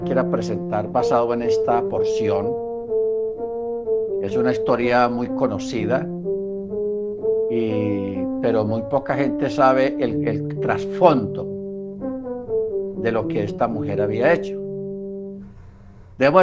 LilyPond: \new Staff \with { instrumentName = "tuba" } { \time 4/4 \tempo 4 = 125 f2 ais4 a8 g8 | a4 ais4 a4 ais4 | a8 g8 a4 b4 c'4 | f4 g4 gis4 a4 |
b4 c'4 cis'4 d'4~ | d'4 d4 g2~ | g4 c'8 b8 a8 g8 fis8 e8 | fis8 d8 g2. | }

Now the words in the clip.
quiera presentar basado en esta porción, es una historia muy conocida, y, pero muy poca gente sabe el, trasfondo de lo que esta mujer había hecho. Debemos